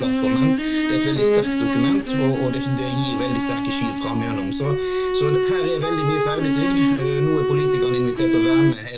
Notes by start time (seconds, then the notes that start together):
0.00 C4
0.58 D#4
1.16 G#3
1.43 C#4
2.06 C4
2.33 C#4
4.63 F#4
5.81 G#4
6.38 C#4
6.98 F#4
8.17 E4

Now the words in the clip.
plattformen. Det er et veldig sterkt dokument, og, og det, det, gir veldig sterke skyv fram gjennom. Så, så, her er veldig mye ferdigtygd. Uh, nå er politikerne invitert til å være med